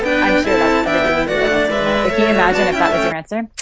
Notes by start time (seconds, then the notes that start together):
0.00 B3 D4 B4 G5
0.43 C4 E4 A4 A5
0.84 B3 D4 E5 G5
1.08 E4
1.27 A3 F#4 D5 F#5
1.48 D4
1.70 G#3 B4 E5
2.09 A3 A4 C#5
2.32 F#4
2.52 B3 D5 A5
2.71 C#4 E4 E5 G5
2.84 A5
2.91 A3 C#4 G5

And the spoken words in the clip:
I'm sure that everybody knew that that's what you meant, but can you imagine if that was your answer?